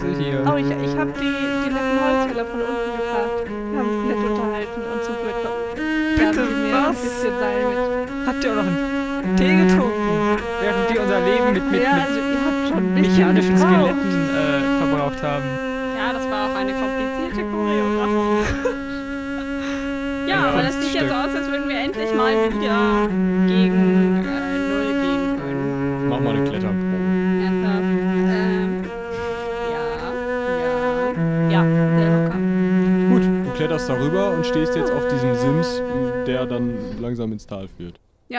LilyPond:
\new Staff \with { instrumentName = "cello" } { \time 4/4 \tempo 4 = 52 cis4 cis'8 c'8 ais4 gis4 | ais4 dis'8 cis'8 b4 cis'4 | fis8 gis8 ais8 b8 cis'4 fis4 | cis'4 c'2 gis4 |
cis'2. a8 gis8 | fis4 cis'4 cis4 fis4~ | fis4 ais4 b4 e4 | fis4 b2. | }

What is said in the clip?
Hier. Oh, ich, ich habe die, die netten Holzfäller von unten gefragt. Wir haben uns nett unterhalten und zum Glück gaben Bitte, sie mir was? ein bisschen Seil mit. Habt ihr auch noch einen Tee getrunken? Während wir unser Leben mit, mit, ja, mit also ihr habt schon ein bisschen mechanischen gebraucht. Skeletten äh, verbraucht haben. Ja, das war auch eine komplizierte Choreografie. Ja, aber das sieht ja so aus, als würden wir endlich mal wieder gegen äh, Null gehen können. Mach mal eine Kletternprobe. Ernsthaft? Ähm. Ja, ja. Ja, sehr locker. Gut, du kletterst darüber und stehst jetzt auf diesem Sims, der dann langsam ins Tal führt.